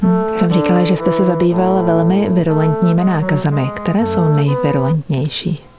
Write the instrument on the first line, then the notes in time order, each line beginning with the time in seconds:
bassoon
0.01 A3
0.49 D3
0.97 E3
1.49 A2
2.45 A3
2.96 G#3
3.19 F#3
3.50 G#3
3.97 A3
4.45 B3